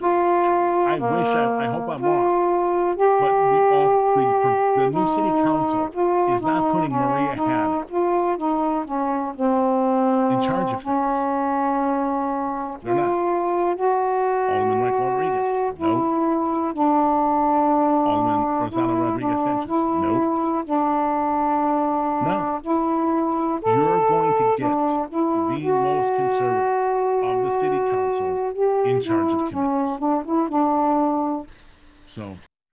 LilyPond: \new Staff \with { instrumentName = "saxophone" } { \time 4/4 \tempo 4 = 61 f'4 ais4 f'4 g'4~ | g'4 dis'4 f'8 dis'8 cis'8 dis'8 | f'8 dis'8 cis'8 c'4. cis'4~ | cis'4 f'4 fis'2 |
e'4 d'2 e'8 d'8 | e'4 d'2 e'4 | a'4 d'8 e'8 fis'2~ | fis'4 g'8 e'8 cis'8 d'16 e'16 d'4 | }